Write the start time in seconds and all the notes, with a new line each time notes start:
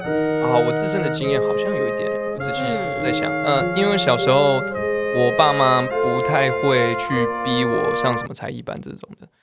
0.00 D#3 A#4 D#5 F#5
1.20 G#3 G#4 C5 D#5
2.36 C#3 C#5 F5
2.97 D#3
3.58 F3
4.17 G3
4.70 C5 D#5
4.76 G#3
5.89 A3 F4 F5
7.08 A#3 A#4 D5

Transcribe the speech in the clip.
啊，我自身的经验好像有一点，我仔细嗯在想，呃，因为小时候我爸妈不太会去逼我上什么才艺班这种的。